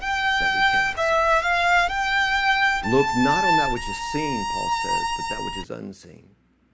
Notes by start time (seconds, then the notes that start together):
0.00 G5
0.97 E5
1.42 F5
1.88 G5
2.83 A5
3.76 A#5